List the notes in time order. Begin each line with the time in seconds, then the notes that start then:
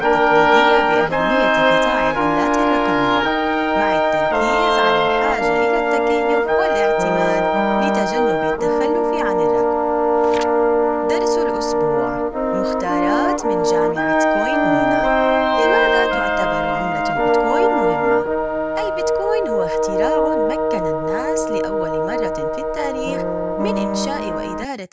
0.00 A#3 D4 A#4 G5
1.08 C4 D#4 C5 G#5
2.15 D4 F4 A#4
3.23 D#4 G5
4.30 A3 C5 F5
5.37 A#3 D4 A#4
6.43 D#3 D#4 G5
6.97 F3
7.52 G3
8.05 D#3
8.56 A#3 D4 F5
12.32 C4 D#4
12.83 D4 F4
13.41 A#3 D4
13.94 D#4 G5
14.50 D4
15.02 C4 C5
15.55 A#3
16.10 G#3 F5
17.15 A#3 D4 A#4
18.22 D#3 D#4 G5
23.04 F3
23.56 G3
24.13 G#3